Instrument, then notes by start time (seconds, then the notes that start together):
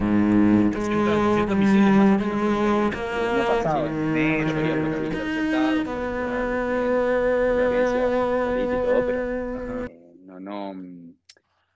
cello
0.00 G#2
0.74 G#3
1.47 G3
2.19 G#3
2.93 A#3
3.65 D#3
5.13 D#4
5.85 B3